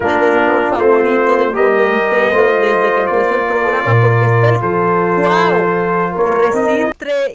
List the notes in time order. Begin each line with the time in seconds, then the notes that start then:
0.00 A#3 D4 F4 A#4
0.77 A3 C4 C5
1.53 G3 G4 A#4 D#5
2.30 A3 F4 C5
3.06 A#3 D5
3.48 A#4
3.63 A4
3.84 A#2 A#4
4.60 F3 A4 C5
6.12 A#3 A#4 C#5
6.52 C4 D#4 D#5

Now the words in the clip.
de deshonor favorito del mundo entero desde que empezó el programa, porque está el Cuau por Recintre